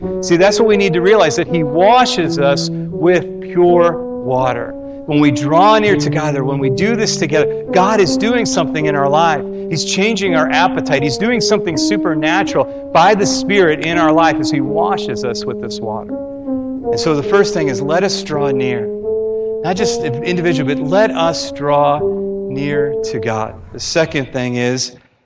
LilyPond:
\new Staff \with { instrumentName = "tuba" } { \time 4/4 \tempo 4 = 82 fis8 gis8 ais4 b4 e4 | fis4 b4 cis'4 d'4 | d4 g4 a8 b8 c'4 | g2 c'4 ais8 gis8 |
dis'4 cis'4 c'8 cis'8 dis'4 | gis2 cis'8 c'8 ais8 gis8 | g4 gis4 a4 ais4 | c'4 cis'4 g4 a4 | }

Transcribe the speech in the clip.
See, that's what we need to realize that He washes us with pure water. When we draw near together, when we do this together, God is doing something in our life. He's changing our appetite. He's doing something supernatural by the Spirit in our life as He washes us with this water. And so the first thing is let us draw near. Not just individual, but let us draw near to God. The second thing is